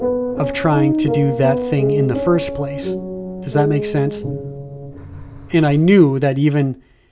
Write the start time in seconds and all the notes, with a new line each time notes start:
0.00 B3
0.36 C#4
0.71 D#4
1.07 A#3
1.41 B3
1.76 G#3
2.13 C#4
2.83 F#3
3.52 G#3
4.24 C#3